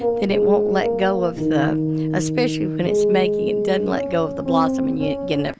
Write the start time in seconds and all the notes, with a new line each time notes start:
0.00 A#3
0.29 G#3
0.82 A#3
1.36 D#3
2.84 G#3
3.92 C#4
4.45 C4
4.99 C#4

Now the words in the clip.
then it won't let go of the, especially when it's making it doesn't let go of the blossom and you get up